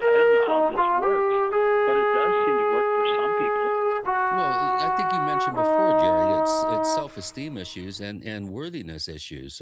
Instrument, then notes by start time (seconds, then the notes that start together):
trombone
0.00 A#4
0.47 D#4
0.76 F4
1.02 G4
1.51 G#4
4.05 F#4
5.54 D#4